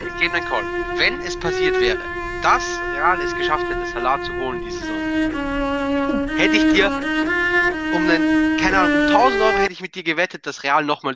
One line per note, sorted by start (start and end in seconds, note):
0.03 1.45 F4
1.45 1.92 F#4
1.92 4.82 F4
4.82 5.30 D#4
5.33 6.27 C#4
6.27 6.76 D#4
6.78 7.02 C#4
7.02 7.26 D#4
7.26 7.71 F4
7.71 8.68 D#4
8.72 9.19 D4
9.19 9.68 G4